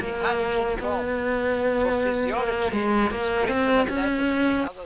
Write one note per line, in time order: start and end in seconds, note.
0.00 0.78 A#3
0.79 2.33 B3
2.33 2.71 A#3
2.71 3.10 G#3
3.10 3.47 A#3
3.47 3.86 C4
3.88 4.66 C#4